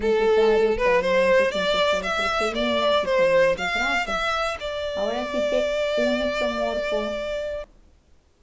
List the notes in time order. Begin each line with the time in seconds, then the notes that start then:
0.01 A4
0.77 B4
1.01 C5
1.51 D5
2.02 E5
2.54 D5
3.05 C5
3.57 F5
4.06 E5
4.60 D5